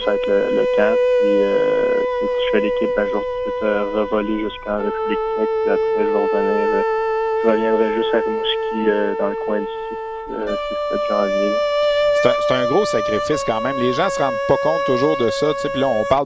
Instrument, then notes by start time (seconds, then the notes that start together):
violin
0.00 B4
4.76 A4
10.46 D5
13.31 C#5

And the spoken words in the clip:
ça va être le, camp. Puis si je fais l'équipe, ben, je vais tout de suite revoler jusqu'en République tchèque. Puis après, je vais revenir je reviendrai juste à Rimouski euh, dans le coin du 6, 7 euh, janvier. C'est un, gros sacrifice quand même. Les gens ne se rendent pas compte toujours de ça. Puis là, on parle